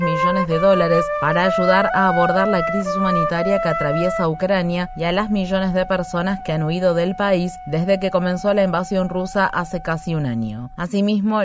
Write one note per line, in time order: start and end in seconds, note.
0.00 0.47 C5
0.49 1.42 D5
1.42 1.89 E5
1.89 2.36 F#5
2.36 2.83 E5
2.85 3.32 D5
3.34 4.23 E5
4.23 10.84 F#5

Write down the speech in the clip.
millones de dólares para ayudar a abordar la crisis humanitaria que atraviesa Ucrania y a las millones de personas que han huido del país desde que comenzó la invasión rusa hace casi un año. Asimismo,